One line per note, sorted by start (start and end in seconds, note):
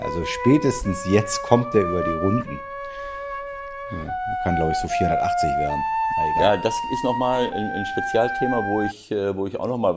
0.00 0.81 B4
0.83 1.62 C#5
1.62 2.43 D5
2.45 4.05 C#5
4.05 4.86 F#5
4.87 5.68 F5
5.68 6.49 A5
6.49 7.50 A#5
7.50 8.92 G5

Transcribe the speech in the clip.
Also spätestens jetzt kommt der über die Runden. Ja, kann, glaube ich, so 480 werden. Na, ja, das ist nochmal ein, ein Spezialthema, wo ich, äh, wo ich auch nochmal